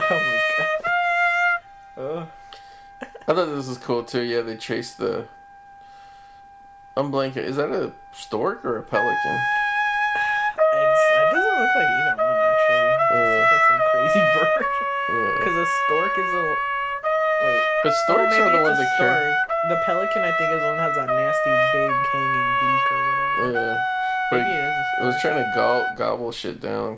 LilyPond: \new Staff \with { instrumentName = "trumpet" } { \time 4/4 \tempo 4 = 74 dis''4 f''4 g''2~ | g''1~ | g''2. gis''4~ | gis''4 dis''4 fis''4 dis''4 |
e''4 dis''4 cis''2~ | cis''4 dis''4 e''4 fis''4 | e''2 dis''4 cis''4~ | cis''4 fis''2. | }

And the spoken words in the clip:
Oh my god. Oh. I thought this was cool too. Yeah, they chase the. I'm blanking. Is that a stork or a pelican? It's, it doesn't look like either one, actually. It just Yeah. looks like some crazy bird. Yeah. Because a stork is a. Wait. But oh, storks are the ones that carry. stork. The pelican, I think, is the one that has that nasty, big, hanging beak or whatever. Yeah, but Maybe it, it is a stork. it was trying to go- gobble shit down,